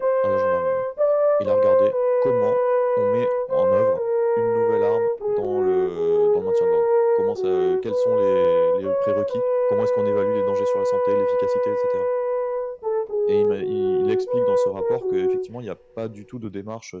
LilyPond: \new Staff \with { instrumentName = "horn" } { \time 4/4 \tempo 4 = 124 c''2 d''4 c''4 | b'2.~ b'16 c''8.~ | c''16 ais'2~ ais'8 gis'8 fis'8.~ | fis'16 gis'4 ais'2 fis'8.~ |
fis'16 b'2 cis''4 b'8.~ | b'1~ | b'2~ b'8 a'8 gis'4 | fis'4. b'4 ais'8 fis'4 | }